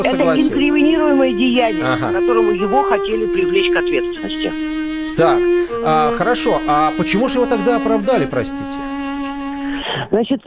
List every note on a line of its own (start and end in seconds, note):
0.00 0.49 C4
0.51 1.54 F4
1.54 2.06 D#4
2.07 2.57 F4
2.57 3.09 G4
3.12 4.15 F4
4.15 5.16 D#4
5.16 5.68 F4
5.68 6.20 A#3
6.20 7.23 D#4
7.23 8.01 C#4
8.04 8.30 C4
8.30 9.82 C#4